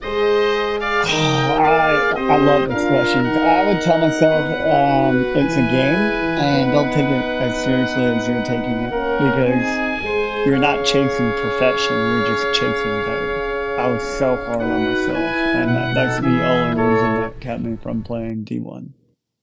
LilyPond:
<<
  \new Staff \with { instrumentName = "oboe" } { \time 4/4 \tempo 4 = 111 dis''4. f''8 g''4 f''4 | dis''4 f''4 fis''2~ | fis''2 gis''2 | fis''1~ |
fis''4. gis''2 f''8~ | f''1~ | f''2. fis''4 | gis''4 fis''4 e''4 cis''4 | }
  \new Staff \with { instrumentName = "oboe" } { \time 4/4 c''4. d''8 dis''4 d''4 | c''4 ais'2. | b'1~ | b'1~ |
b'8 ais'4 gis'4 c''4 cis''8~ | cis''1~ | cis''2. b'4~ | b'4. a'8 gis'4 a'4 | }
  \new Staff \with { instrumentName = "horn" } { \time 4/4 gis'2 ais'4. gis'8 | g'4 f'4 dis'2~ | dis'8 e'8 fis'4 e'2 | dis'1~ |
dis'8 cis'4 dis'4 gis'4.~ | gis'1~ | gis'2. fis'4 | e'4. dis'8 e'2 | }
  \new Staff \with { instrumentName = "tuba" } { \time 4/4 gis2 dis'4 ais4 | c'4 d'4 dis'2 | b8 cis'8 dis'8 b8 e8 fis8 gis8 e8 | b1~ |
b8 ais4 c'4 gis4 cis'8~ | cis'1~ | cis'2. dis'4 | e'4 b,4 e4 a4 | }
>>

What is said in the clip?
Oh, I I love this question. I would tell myself um, it's a game, and don't take it as seriously as you're taking it because you're not chasing perfection. You're just chasing better. I was so hard on myself, and that, that's the only reason that kept me from playing D one.